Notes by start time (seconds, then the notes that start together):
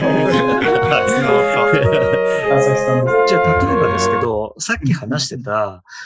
0.00 C4 D#4 G#4 G#5
0.31 F4
0.62 A#3 F#4 A#4 F#5
0.93 C5
1.20 G#3 G#4 C#5 F5
1.82 F#3 A#4 D#5
2.42 G#3 G#4 C5
3.05 A3 F4 F5
3.66 A#3 A#4 C#5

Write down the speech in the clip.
い。繋がった。川崎さんです。じゃあ、例えばですけど、さっき話してた、